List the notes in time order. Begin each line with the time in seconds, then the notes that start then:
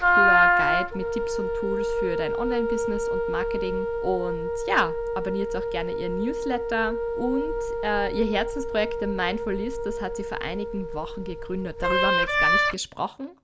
0.00 F4
0.91 A#4
11.82 C5
12.26 D5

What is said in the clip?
cooler Guide mit Tipps und Tools für dein Online-Business und Marketing. Und ja, abonniert auch gerne ihr Newsletter und äh, ihr Herzensprojekt, der Mindful List, das hat sie vor einigen Wochen gegründet. Darüber haben wir jetzt gar nicht gesprochen,